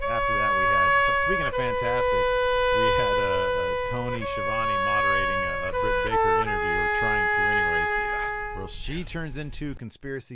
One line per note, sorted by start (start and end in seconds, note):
0.00 1.52 C#5
1.52 4.17 B4
4.20 5.72 C#5
5.72 6.10 B4
6.10 6.45 A4
6.45 8.72 G#4